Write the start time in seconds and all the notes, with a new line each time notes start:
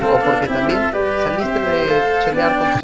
0.00 A3 C4 A4 F5
0.21 B3 D4
0.45 C4 E4 G4 E5
0.70 F4 A4
0.92 G3 G4 B4 D5
1.39 C4 C5 E5
1.63 B3
1.87 A3 A4 F5
2.31 B3 D4 D5 G5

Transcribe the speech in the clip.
O porque también saliste de chelear con tus